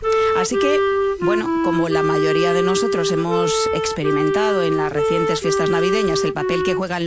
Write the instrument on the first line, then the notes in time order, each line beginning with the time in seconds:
clarinet
0.01 A4
0.50 G4
1.18 F4
1.41 E4
1.87 G4
3.27 A4
4.01 G4
4.92 A4
5.41 G4
6.34 F#4